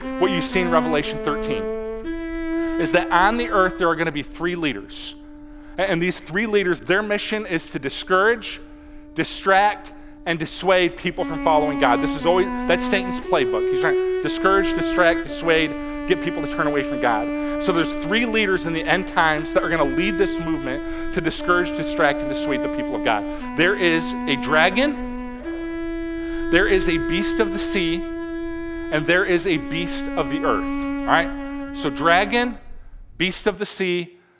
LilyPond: \new Staff \with { instrumentName = "viola" } { \time 4/4 \tempo 4 = 59 c'8 b8 a4 e'2 | d'1~ | d'2. cis'4 | b4 fis'4 e'4 d'4~ |
d'2. e'4~ | e'4 d'2 b4~ | b4 e'2.~ | e'4 cis'2. | }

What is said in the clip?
what you see in Revelation 13 is that on the earth there are going to be three leaders. And these three leaders, their mission is to discourage, distract, and dissuade people from following God. This is always, that's Satan's playbook. He's trying to discourage, distract, dissuade, get people to turn away from God. So there's three leaders in the end times that are going to lead this movement to discourage, distract, and dissuade the people of God. There is a dragon, there is a beast of the sea, and there is a beast of the earth. All right? So dragon, beast of the sea,